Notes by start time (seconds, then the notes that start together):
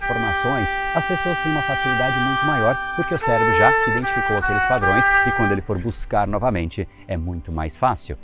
0.00 G4
3.21 A4
4.02 G4
4.41 F#4
4.80 G4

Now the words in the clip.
formações, as pessoas têm uma facilidade muito maior porque o cérebro já identificou aqueles padrões e quando ele for buscar novamente é muito mais fácil.